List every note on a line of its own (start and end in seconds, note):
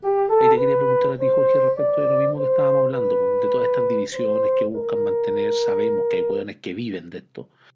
0.02 0.29 G4
0.29 0.56 A4
0.56 1.15 B4
1.18 1.76 C5
1.76 2.35 D5
2.37 2.91 C5
2.91 4.08 B4
4.12 4.71 C5
4.73 6.47 A#4